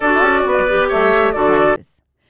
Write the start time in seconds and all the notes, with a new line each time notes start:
0.00 D4 F#4 A4 D5
0.20 C#4
0.45 B3 B4
0.68 G4
0.88 A3 C#5 E5
1.32 D3 F#4 A4 D5